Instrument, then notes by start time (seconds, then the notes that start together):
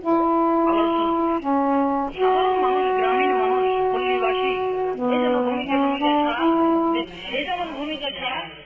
saxophone
0.00 E4
1.39 C#4
2.14 F#4
4.94 B3
5.64 C#4
5.97 D4
6.35 E4